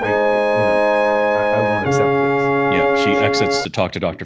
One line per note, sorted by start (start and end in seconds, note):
0.00 1.82 G#3
0.00 1.82 D#4
0.00 1.80 C5
0.00 1.84 G#5
1.80 2.76 C#3
1.80 3.64 C#4
1.80 3.62 G#4
1.80 3.65 F5
2.76 3.65 C#4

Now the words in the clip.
I, I you know, I, I, won't accept this." Yeah, she She- exits to talk to Dr.